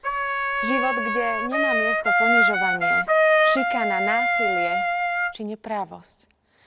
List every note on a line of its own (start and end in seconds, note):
0.03 1.51 C#5
1.51 2.02 D#5
2.04 2.52 F5
2.52 2.78 F#5
2.80 3.06 F5
3.07 3.56 D#5
3.56 5.34 F5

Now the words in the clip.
Život, kde nemá miesto ponižovanie, šikana, násilie či neprávosť.